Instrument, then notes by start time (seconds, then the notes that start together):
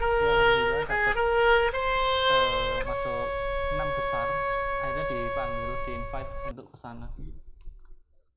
oboe
0.00 A#4
0.89 G#4
1.15 A#4
1.73 C5
2.85 C#5